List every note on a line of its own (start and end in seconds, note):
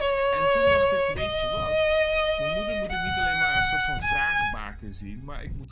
0.00 1.15 C#5
1.17 2.89 D#5
2.89 4.01 F#5
4.01 4.59 G#5